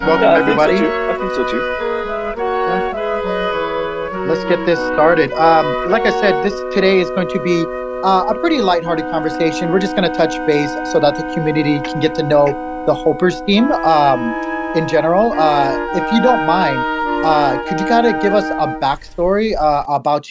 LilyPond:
<<
  \new Staff \with { instrumentName = "flute" } { \time 4/4 \tempo 4 = 102 fis''4 e''4 dis''4. e''8 | fis''4 e''8 dis''8 cis''2 | b'4 dis''4 fis''4 dis''4~ | dis''2. fis''4~ |
fis''1~ | fis''2. gis''4~ | gis''2. g''4 | ais''4. gis''8 g''2 | }
  \new Staff \with { instrumentName = "oboe" } { \time 4/4 ais'8 b'8 cis''4 b'2 | cis''4 b'2 ais'4 | fis'4 b'4 cis''4 b'4~ | b'1~ |
b'1~ | b'1~ | b'2 ais'2~ | ais'1 | }
  \new Staff \with { instrumentName = "clarinet" } { \time 4/4 cis'4 fis'2 gis'4 | fis'4 gis'2 fis'8 e'8 | dis'4 fis'2.~ | fis'2. dis'4~ |
dis'1~ | dis'2. e'4~ | e'2 f'4 dis'4~ | dis'4 f'4 dis'2 | }
  \new Staff \with { instrumentName = "bassoon" } { \time 4/4 fis8 gis8 ais4 b4 ais8 gis8 | ais4 gis8 fis8 e4 fis4 | b,4 b4 ais4 b4~ | b1~ |
b1~ | b2. e'4 | dis'2 d'4 dis'4~ | dis'4 d'4 dis'2 | }
>>